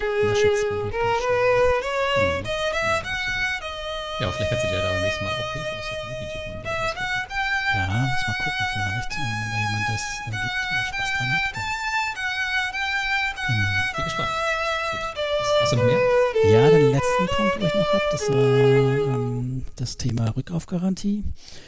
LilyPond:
\new Staff \with { instrumentName = "violin" } { \time 4/4 \tempo 4 = 99 gis'4. ais'8 b'4 cis''4 | dis''8 e''8 fis''4 dis''2~ | dis''2. e''8 fis''8 | g''4 fis''2 gis''4~ |
gis''4 fis''4 g''4 a''4 | fis''4 g''4 fis''4 e''4~ | e''4 d''4 b'4 a'4 | b'8 cis''8 d''4 gis'2 | }